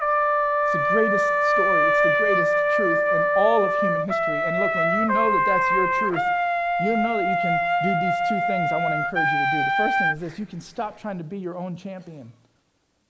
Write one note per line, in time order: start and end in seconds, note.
0.00 4.07 D5
4.09 5.08 E5
5.08 6.10 C5
6.15 9.14 F5
9.14 10.16 G5